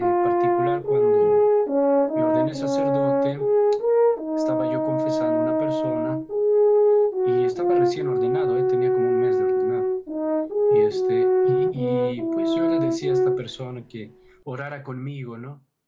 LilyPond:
\new Staff \with { instrumentName = "horn" } { \time 4/4 \tempo 4 = 143 f'2 gis'2 | cis'4 dis'4 cis'2 | gis'4 ais'4 dis'2~ | dis'2. gis'4~ |
gis'4 fis'4 f'4 fis'4~ | fis'1 | dis'4 gis'4 fis'2 | b4 e'2 fis'4 | }